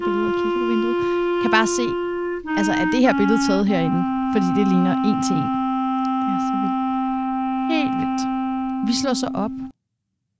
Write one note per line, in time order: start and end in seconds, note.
0.00 2.42 F4
2.43 3.01 D#4
3.01 3.62 C#4
3.64 9.70 C4